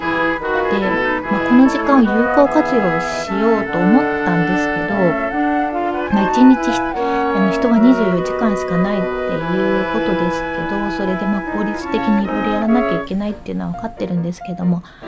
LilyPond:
<<
  \new Staff \with { instrumentName = "flute" } { \time 4/4 \tempo 4 = 147 b'1 | cis''4 dis''4 e''2~ | e''4 fis''2. | e''4 fis''4 f''8 fis''16 gis''16 a''4 |
gis''4 fis''4 e''2 | dis''2. gis''4~ | gis''1~ | gis''4 a''4 gis''4 e''4 | }
  \new Staff \with { instrumentName = "oboe" } { \time 4/4 gis'4 fis'8 gis'8 a'4 gis'4 | a'8 gis'8 fis'4 gis'2 | a'1~ | a'2~ a'8 b'8 c''8 b'8~ |
b'4 cis''2 ais'4 | b'1~ | b'1~ | b'4 cis''4 dis''4 cis''4 | }
  \new Staff \with { instrumentName = "clarinet" } { \time 4/4 e'4 fis'4 e'8 dis'8 e'4~ | e'4 b2. | cis'4 d'2. | a4 d'4 f'4 fis'4 |
e'4 cis'2 fis'4~ | fis'2. e'4~ | e'1~ | e'2 dis'4 gis'4 | }
  \new Staff \with { instrumentName = "bassoon" } { \time 4/4 e4 dis4 b,4 e4 | a4 b4 e2 | a4 d2 d'4 | cis'4 d'2 dis'4 |
e'4 ais2 fis4 | b2 b,4 e4~ | e2. e'4 | dis'4 cis'4 c'4 cis'4 | }
>>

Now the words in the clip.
で、まあ、この時間を有効活用しようと思ったんですけど、まあ、1日 あの人は24時間しかないっていうことですけどそれでま効率的にいろいろやらなきゃいけないっていうのは分かってるんですけども